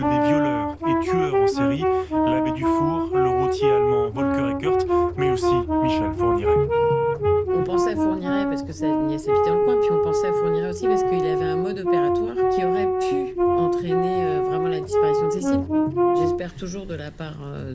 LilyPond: \new Staff \with { instrumentName = "saxophone" } { \time 4/4 \tempo 4 = 117 d'4. e'8 fis'8 g'8 cis'8 fis'8 | dis'4 e'4 fis'4 gis'4 | cis'4 fis'8 f'8 fis'8 f'8 dis'4 | f'8 gis'8 ais'4 gis'8 fis'8 f'8 dis'8 |
cis'4 dis'4 gis'2~ | gis'4 fis'2 f'4 | fis'2 f'4 fis'4~ | fis'4 gis'4 cis'8 dis'8 f'4 | }